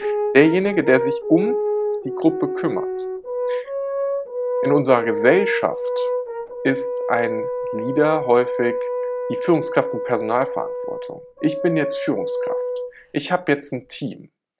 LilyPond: \new Staff \with { instrumentName = "horn" } { \time 4/4 \tempo 4 = 148 gis'4 ais'8 gis'8 ais'4 gis'4~ | gis'4 fis'2. | b'4 cis''4. b'4. | ais'2 b'4. ais'8 |
b'1~ | b'1~ | b'1 | cis''2 b'2 | }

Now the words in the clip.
Derjenige, der sich um die Gruppe kümmert. In unserer Gesellschaft ist ein Leader häufig die Führungskraft mit Personalverantwortung. Ich bin jetzt Führungskraft. Ich habe jetzt ein Team.